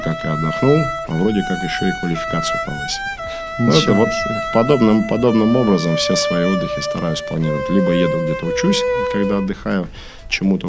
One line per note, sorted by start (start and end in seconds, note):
0.00 1.05 E5
1.10 2.14 F#5
2.14 2.66 E5
2.66 2.91 F#5
2.91 3.17 G5
3.17 5.26 E5
5.26 7.37 D5
7.41 8.43 C5
8.43 9.48 B4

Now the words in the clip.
как и отдохнул, а вроде как еще и квалификацию повысил. Ну, это вот подобным, подобным образом все свои отдыхи стараюсь планировать. Либо еду где-то учусь, когда отдыхаю, чему-то